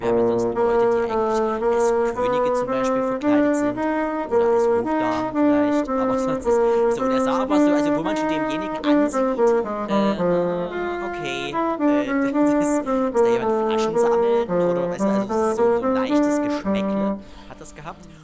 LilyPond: \new Staff \with { instrumentName = "bassoon" } { \time 4/4 \tempo 4 = 112 ais,4 ais4 a4 ais4 | b4 c'4 d'4 dis'4 | ais4 dis'4 d'4 c'4 | ais4 c'4 d'4 dis'4~ |
dis'8 d'8 c'8 ais8 gis8 g8 f4 | f'4. e'8 d'8 cis'8 d'4 | c'8 ais8 a4 ais4 f4 | g8 a8 ais8 c'8 d'4 g4 | }